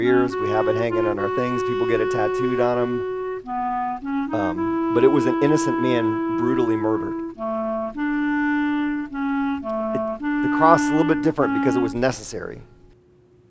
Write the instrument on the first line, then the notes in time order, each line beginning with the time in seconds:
clarinet
0.00 C#4
0.28 F#4
0.87 F4
1.15 F#4
3.43 B3
4.01 C#4
4.27 D#4
4.53 E4
7.35 A3
7.95 D4
9.10 C#4
9.61 A3
10.20 D4
11.37 C#4